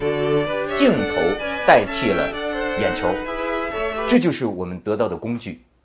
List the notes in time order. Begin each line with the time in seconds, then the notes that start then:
0.00 D3 F#4 A4 D5
0.46 D4 G4 B4
0.66 C#5 E5
0.94 A4 D5 F#5
1.38 C#4 B4 G#5
1.62 B3
1.83 C#4 A4 E5 A5
2.10 G5
2.32 D4 D5 F#5
2.52 C5
2.80 D#4
3.00 B4
3.25 E4 G#4 E5
3.71 A3 A4 C#5
3.95 G4 B4